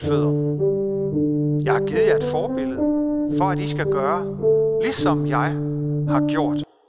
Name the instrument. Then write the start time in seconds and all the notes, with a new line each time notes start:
tuba
0.03 D3
0.58 G3
1.12 D3
1.65 G3
1.93 A3
2.20 B3
2.47 C4
2.77 D4
3.29 D3
3.83 G3
4.40 A3
4.98 D3
6.06 D4